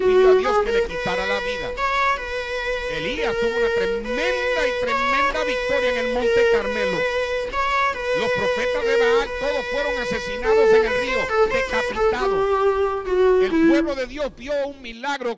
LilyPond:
\new Staff \with { instrumentName = "viola" } { \time 4/4 \tempo 4 = 138 fis'4 gis'8 ais'8 b'2 | cis''4 b'2~ b'16 ais'8.~ | ais'4~ ais'16 b'2 cis''8.~ | cis''16 b'2 ais'4 b'8.~ |
b'4~ b'16 cis''4 b'4.~ b'16~ | b'16 ais'4 b'2~ b'8. | a'4 b'8 c''8 a'8 c''8 b'8 a'8 | g'2 fis'4 e'4 | }